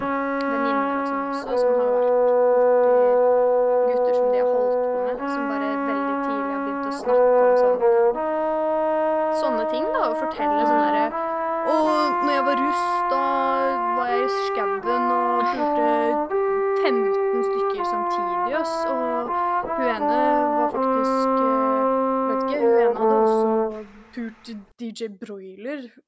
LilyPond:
\new Staff \with { instrumentName = "trombone" } { \time 4/4 \tempo 4 = 81 cis'2 b2~ | b2. cis'4~ | cis'4. b4 ais8 dis'4~ | dis'2 d'4 e'4 |
f'2. g'4 | f'4 d'4 g'2 | f'4 e'4 f'8 e'8 d'4 | c'2~ c'8 ais8 a4 | }